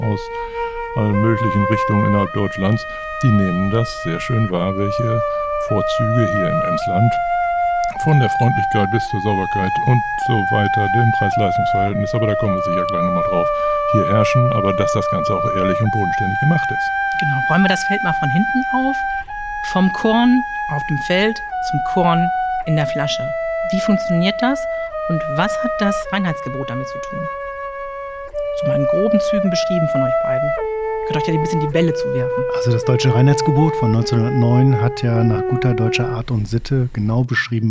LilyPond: \new Staff \with { instrumentName = "flute" } { \time 4/4 \tempo 4 = 53 ais'4 c''4 dis''2 | d''4 dis''4 f''4 g''4 | gis''4 g''4 f''8 dis''8 d''4~ | d''2 g''2~ |
g''4 gis''2 fis''4 | e''2 dis''4 cis''4~ | cis''4 d''4 e''4 a'4 | b'4 a'4 gis'4 fis'4 | }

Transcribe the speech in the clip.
aus allen möglichen Richtungen innerhalb Deutschlands, die nehmen das sehr schön wahr, welche Vorzüge hier im Emsland von der Freundlichkeit bis zur Sauberkeit und so weiter, dem Preis-Leistungs-Verhältnis, aber da kommen wir sicher gleich nochmal drauf, hier herrschen, aber dass das Ganze auch ehrlich und bodenständig gemacht ist. Genau, räumen wir das Feld mal von hinten auf, vom Korn auf dem Feld zum Korn in der Flasche. Wie funktioniert das und was hat das Reinheitsgebot damit zu tun? So mal in groben Zügen beschrieben von euch beiden könnt euch ja ein bisschen die Bälle zuwerfen. Also das deutsche Reinheitsgebot von 1909 hat ja nach guter deutscher Art und Sitte genau beschrieben,